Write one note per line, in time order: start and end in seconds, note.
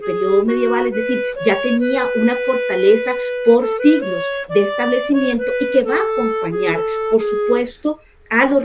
0.00 0.45 G#4
0.45 0.90 F#4
0.90 1.35 B4
1.35 1.79 C#5
1.79 3.58 B4
3.59 3.79 A4
3.79 4.01 B4
4.01 4.45 C#5
4.49 5.12 D5
5.12 5.35 C#5
5.38 5.82 B4
5.83 6.50 A4
6.50 6.72 G#4
6.72 7.16 A4
7.16 7.61 G#4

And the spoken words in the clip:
periodo medieval, es decir, ya tenía una fortaleza por siglos de establecimiento y que va a acompañar, por supuesto, a los